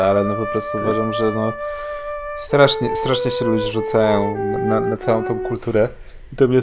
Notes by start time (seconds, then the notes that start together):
0.00 D5
2.49 A4
3.09 B4
3.72 A4
4.34 G4
4.98 F#4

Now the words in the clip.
ale no po prostu uważam, że no strasznie, strasznie się ludzie rzucają na, na całą tą kulturę i to mnie